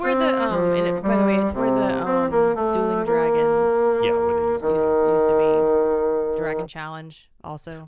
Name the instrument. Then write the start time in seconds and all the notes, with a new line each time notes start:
bassoon
0.03 C4
0.49 F3
1.02 G3
1.53 C3
2.04 C4
2.30 A#3
2.55 A3
3.05 A#3
4.61 D#3